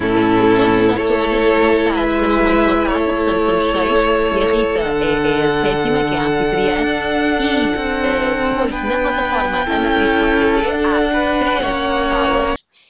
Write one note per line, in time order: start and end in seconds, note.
0.00 0.96 A2
0.00 0.93 C#4
0.00 0.96 E4
0.00 0.96 A4
0.93 1.94 A3
0.93 4.80 E4
0.93 1.93 A4
0.93 1.92 C#5
1.94 2.89 G#3
1.94 2.91 B4
1.94 2.87 E5
2.87 4.83 A3
2.87 8.71 A4
2.87 4.79 C#5
4.79 6.76 D3
4.79 9.66 D4
4.79 8.67 F#5
6.77 7.74 D4
7.75 8.70 C4
8.70 9.66 B3
8.70 9.66 B4
8.70 10.64 G5
9.66 10.63 C#4
9.66 10.62 E4
9.66 11.11 A4
10.63 11.59 D4
10.63 11.60 D4
10.63 12.56 F#5
11.13 11.61 B4
11.61 12.56 A#3
11.61 12.56 C#4
11.61 12.56 C#5